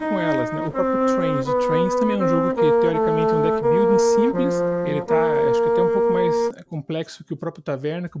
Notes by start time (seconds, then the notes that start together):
0.00 D#4
0.73 C4
1.45 B3
2.19 C4
2.55 A#3
2.91 A3
3.61 A#3
4.32 F3
5.07 A#3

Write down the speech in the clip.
com elas, né? O próprio Trains. O Trains também é um jogo que teoricamente é um deck building simples. Ele tá, acho que até um pouco mais complexo que o próprio Taverna, que o